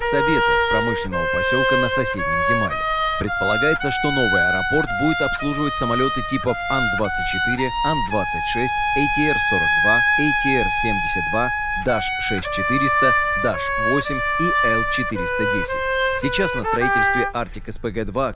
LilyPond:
\new Staff \with { instrumentName = "oboe" } { \time 4/4 \tempo 4 = 111 ais'2 c''2 | cis''4 dis''4 f''4 fis''4~ | fis''4 f''4 dis''2 | f''4 fis''4 ais''4 gis''4~ |
gis''1~ | gis''2 fis''4 d''4~ | d''4 cis''4 d''2 | b'4 c''4 b'8. a'16 g'4 | }